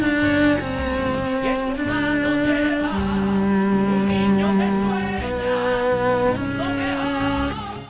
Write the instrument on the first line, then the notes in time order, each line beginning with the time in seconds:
cello
0.00 D4
0.60 C4
1.75 D4
2.90 G3
5.20 B3
6.36 C#4